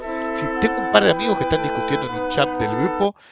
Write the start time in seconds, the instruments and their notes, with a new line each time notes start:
0.00 bassoon C4, clarinet E4, oboe A4, flute E5
0.54 flute F#5
1.03 bassoon B3, oboe B4, flute G5
1.55 bassoon A3
2.06 bassoon B3, clarinet D#4, flute F#5
2.58 oboe A4